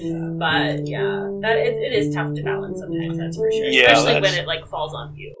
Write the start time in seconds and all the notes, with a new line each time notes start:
0.00 E3
0.49 D3
0.96 G3
1.44 A3
1.93 D3
2.43 G3
2.68 F#3
2.87 E3
3.36 A3
3.86 D3